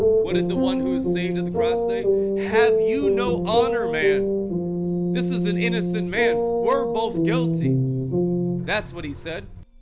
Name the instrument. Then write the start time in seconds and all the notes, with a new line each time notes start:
tuba
0.00 A3
0.30 F3
0.55 C4
1.04 F3
1.54 A#3
2.02 G3
2.51 A3
3.01 G3
3.26 F3
3.53 A#3
4.00 G3
4.50 F3
6.16 A#3
7.13 E3
7.62 C3
8.11 F3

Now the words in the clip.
What did the one who is saved at the cross say? Have you no honor, man? This is an innocent man. We're both guilty. That's what he said.